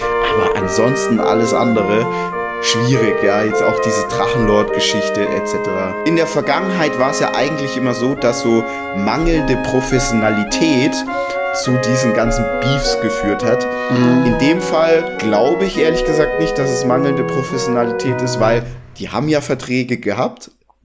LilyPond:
<<
  \new Staff \with { instrumentName = "trumpet" } { \time 4/4 \tempo 4 = 103 d''4 dis''4 f''2 | d''4 dis''4 f''8 dis''8 d''4 | dis''4 c''2 dis''4~ | dis''2 f''2 |
gis''4 f''4 gis''4 f''4 | dis''4 f''4 fis''4 dis''4 | gis''4 fis''4. e''8 dis''4~ | dis''4 cis''4. b'4. | }
  \new Staff \with { instrumentName = "horn" } { \time 4/4 ais'2 c''4 ais'8 a'8 | ais'2 c''4 ais'4~ | ais'4 gis'2.~ | gis'1~ |
gis'2. cis''4 | c''4 cis''2 b'4~ | b'2 ais'4 fis'4 | gis'2 fis'2 | }
  \new Staff \with { instrumentName = "trombone" } { \time 4/4 f'4 g'4 c'4 f'4~ | f'4 g'4 f'2 | dis'2. c'4~ | c'2 cis'2 |
dis'4 cis'4 dis'4 f'8 fis'8 | gis'2 fis'2 | e'8 dis'8 cis'8 b8 cis'4 b4~ | b2 ais4 dis'4 | }
  \new Staff \with { instrumentName = "tuba" } { \time 4/4 ais8 a8 g4 a8 g8 f4 | ais4 a8 g8 a4 ais8 gis8 | g4 gis2.~ | gis2 cis'2 |
c'4 cis'4 c'4 cis'4 | gis4 cis'8 b8 ais4 b4 | e4 fis2 b8 ais8 | gis8 fis8 e4 fis4 b,4 | }
>>